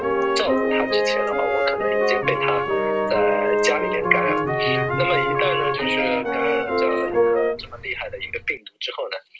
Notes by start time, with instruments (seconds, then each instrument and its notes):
0.00 tuba A#3, trombone C#4, horn G4, trumpet C#5
0.45 trombone C4, tuba C4, horn G#4, trumpet D#5
0.69 trombone D#4
0.86 tuba G#3, trombone G#4, horn C5
1.31 tuba C#4, horn C#5, trumpet F5
1.78 tuba G#3, horn C5, trumpet D#5
2.00 trombone F#4
2.21 tuba C#3, trombone F4, horn G#4, trumpet C#5
2.66 tuba G3, trombone D#4, horn A#4
3.11 tuba G#3, horn G#4, trumpet C5
3.79 tuba F#3
4.02 tuba F3, trombone F4, trumpet C#5
4.24 tuba D#3
4.44 tuba C#3, trombone F#4, trumpet D#5
4.65 tuba C3
4.88 tuba C#3, trombone F4, trumpet F5
5.34 trumpet C#5
5.78 tuba C4, trombone D#4, trumpet D#5
5.98 trumpet F5
6.22 tuba A#3, trombone C#4, horn A#4, trumpet F#5
6.66 tuba A3, trombone C4, horn F4, trumpet F5
6.88 trumpet D#5
7.13 trombone A#3, tuba A#3, trumpet C#5
7.35 trumpet D#5